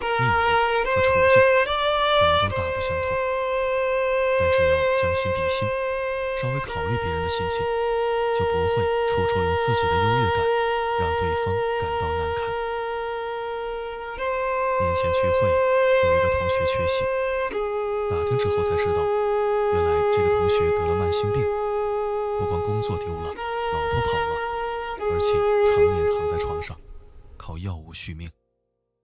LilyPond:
\new Staff \with { instrumentName = "violin" } { \time 4/4 \tempo 4 = 72 ais'4 c''4 d''4 c''4~ | c''1 | ais'1~ | ais'1~ |
ais'4 c''2.~ | c''4 gis'2.~ | gis'1 | ais'2 gis'2 | }